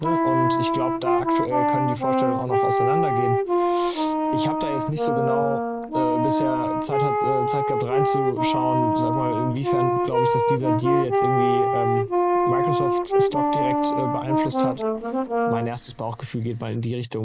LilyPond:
\new Staff \with { instrumentName = "saxophone" } { \time 4/4 \tempo 4 = 122 e'2 f'8 e'8 d'4 | c'4 g'2 f'4 | dis'2 ais2 | dis'2 gis'2 |
g'4 dis'2~ dis'8 f'8~ | f'8 ais'4 dis'8 f'8 g'4.~ | g'8 f'2 g'8 d'4~ | d'4 dis'8 c'8 a8 ais16 c'16 ais4 | }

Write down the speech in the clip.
Ne? Und ich glaube, da aktuell können die Vorstellungen auch noch auseinandergehen. Ich habe da jetzt nicht so genau äh, bisher Zeit, hat, äh, Zeit gehabt reinzuschauen, sag mal, inwiefern glaube ich, dass dieser Deal jetzt irgendwie ähm, Microsoft Stock direkt äh, beeinflusst hat. Mein erstes Bauchgefühl geht mal in die Richtung.